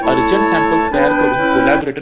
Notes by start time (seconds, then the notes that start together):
0.00 A3 E4 C#5 A5
0.89 B3 D4 B4 G5
1.37 C#4 E4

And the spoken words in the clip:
अर्जंट सॅम्पल्स तयार करून कोलॅबरेटर